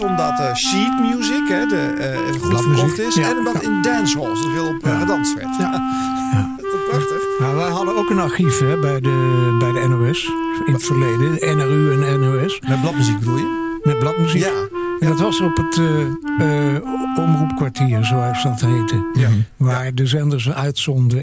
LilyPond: \new Staff \with { instrumentName = "clarinet" } { \time 4/4 \tempo 4 = 100 b4 c'4 d'4. e'8 | f'4 e'4 d'4 e'4 | d'4 c'2 g'4~ | g'4 f'4 g'4 f'4~ |
f'4 e'4 f'4 g'4~ | g'4 c'8 d'8 e'4 a'4 | g'8 f'8 e'2 d'4 | c'4. b16 a16 b4 e'4 | }